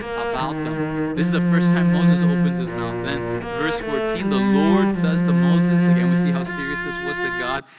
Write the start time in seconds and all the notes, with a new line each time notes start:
0.00 A#3
0.40 D#3
1.15 F3
2.66 A#2
3.41 A#3
3.81 A3
4.19 G3
4.94 F3
6.46 F4